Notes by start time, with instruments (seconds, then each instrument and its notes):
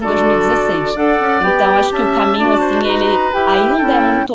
0.00 bassoon D3, clarinet F#4, oboe A4, flute D5
0.92 bassoon D4, clarinet A4, oboe D5, flute F#5
1.20 bassoon C#4
1.42 bassoon B3, clarinet G4, flute G5
1.91 bassoon C#4, oboe E5, flute A5
2.37 bassoon D4, clarinet F#4, oboe D5
2.60 oboe C5
2.83 bassoon D#4, oboe B4, flute A#5
3.31 bassoon E4, clarinet G4, flute G5
3.77 bassoon C#4, clarinet E4, oboe A4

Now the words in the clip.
em 2016. Então, acho que o caminho, assim, ele ainda é muito